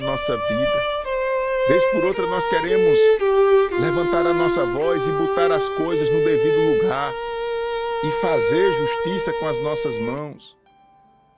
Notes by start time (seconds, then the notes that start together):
0.00 D5
1.04 C5
2.13 A#4
2.68 A4
3.19 G4
3.71 F4
4.82 G4
5.89 A4
6.94 A#4